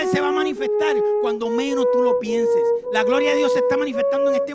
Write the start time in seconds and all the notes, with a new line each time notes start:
0.00 F#4
0.56 G#4
1.41 A#4
1.66 B4
2.25 A#4
2.83 B4
3.90 C#5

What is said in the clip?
Él se va a manifestar cuando menos tú lo pienses. La gloria de Dios se está manifestando en este